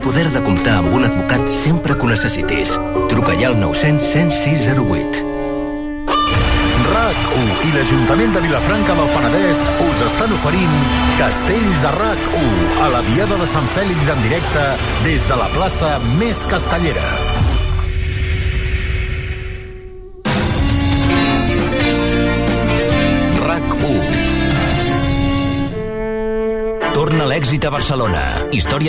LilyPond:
\new Staff \with { instrumentName = "viola" } { \time 4/4 \tempo 4 = 70 cis'2 d'2~ | d'1~ | d'4 e'4 d'2 | b2 e'2 |
fis'1~ | fis'1 | cis'4 d'2.~ | d'4 cis'4 a2 | }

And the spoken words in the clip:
poder de comptar amb un advocat sempre que ho necessitis. Truca ja al 900 106 08. RAC1 i l'Ajuntament de Vilafranca del Penedès us estan oferint Castells a RAC1 a la Diada de Sant Fèlix en directe des de la plaça més castellera. RAC1 Torna l'èxit a Barcelona. Història